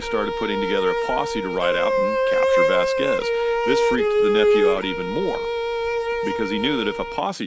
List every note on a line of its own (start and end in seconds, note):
0.00 1.60 A#4
1.60 3.20 C5
3.20 3.97 A#4
3.97 4.77 G#4
4.80 7.20 A#4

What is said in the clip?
started putting together a posse to ride out and capture Vasquez. This freaked the nephew out even more because he knew that if a posse